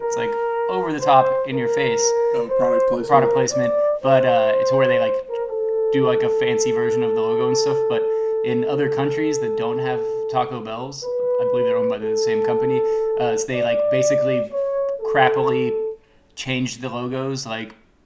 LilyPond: \new Staff \with { instrumentName = "horn" } { \time 4/4 \tempo 4 = 120 ais'2 c''4 ais'4~ | ais'4 c''4 ais'4 d''4 | c''2~ c''8 ais'8 a'4~ | a'1~ |
a'1~ | a'2 b'2 | a'2. d''4~ | d''4 cis''4 a'2 | }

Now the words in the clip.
It's like over the top in your face Oh, product placement. product placement, but uh, it's where they like do like a fancy version of the logo and stuff. But in other countries that don't have Taco Bells, I believe they're owned by the same company. Uh, so they like basically crappily changed the logos, like